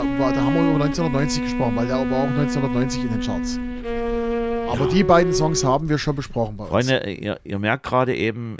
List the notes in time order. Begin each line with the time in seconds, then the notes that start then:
0.00 C#4
0.98 B3
3.84 A#3
4.78 F#3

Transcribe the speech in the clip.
war, da haben wir über 1990 gesprochen, weil der war auch 1990 in den Charts. Aber Ja. die beiden Songs haben wir schon besprochen bei uns. Freunde, ihr, ihr merkt gerade eben.